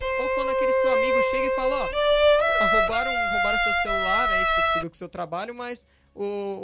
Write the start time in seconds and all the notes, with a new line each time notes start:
0.00 C5
1.92 D5
2.40 E5
2.92 F5
3.86 E5